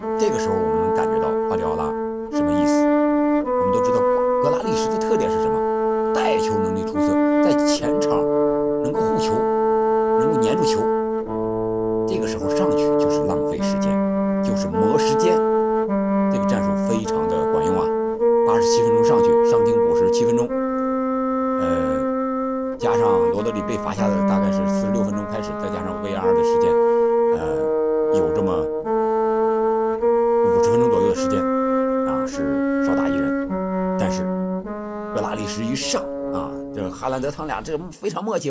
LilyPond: \new Staff \with { instrumentName = "bassoon" } { \time 4/4 \tempo 4 = 52 a2 d'4 b4 | a2 d'8. d4 a16~ | a4.~ a16 a,4 d4 g16~ | g8. a4 g4 a4 ais16~ |
ais4.~ ais16 c'2 ais16~ | ais16 gis8 g4 gis4 ais4 dis16~ | dis4 a4 ais4 c'4 | cis'4 fis4 gis4 cis4 | }